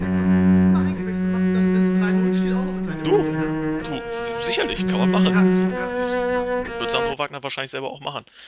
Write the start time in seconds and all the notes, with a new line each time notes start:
0.00 F#2
0.97 F#3
2.87 D#3
3.81 A#3
4.77 F#3
5.70 B3
6.67 A#3